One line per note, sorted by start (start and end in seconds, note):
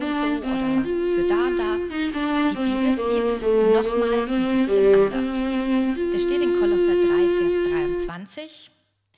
0.00 0.42 D4
0.42 0.84 C4
0.84 1.90 F4
1.90 2.11 D#4
2.13 2.54 D4
2.54 2.97 C4
2.97 3.39 A#3
3.42 3.84 A3
3.84 4.27 A#3
4.27 4.67 C4
4.67 5.10 G3
5.11 5.96 C4
5.96 8.08 F4